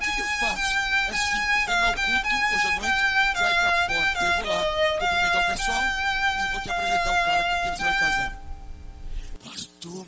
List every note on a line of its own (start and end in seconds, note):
0.00 0.55 G#5
0.55 1.11 G5
1.12 1.67 G#5
1.67 1.95 F5
1.96 2.23 G5
2.23 2.79 G#5
2.82 3.34 G5
3.34 3.88 F5
3.88 4.14 G5
4.14 4.42 F5
4.44 5.00 D#5
5.00 5.55 F5
5.58 6.67 G5
6.67 7.78 F5
7.78 8.33 G5